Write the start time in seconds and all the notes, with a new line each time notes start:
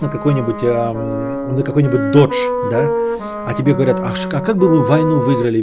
0.00 G#3
0.92 C#3
1.81 C#4
2.27 B3
2.72 A#3
3.18 G#3
3.63 F#3
4.57 B3